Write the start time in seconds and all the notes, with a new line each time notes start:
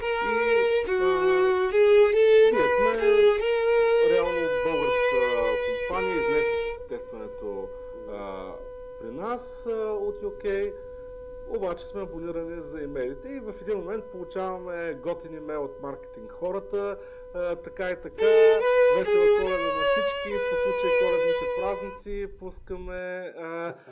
0.00 A#4
0.87 F#4
1.71 G#4
2.13 A4
2.52 B4
2.99 G#4
3.40 A#4
4.23 B4
5.93 A#4
6.76 B4
18.18 A4
18.60 B4
19.05 G#4
19.46 C#5
20.30 B4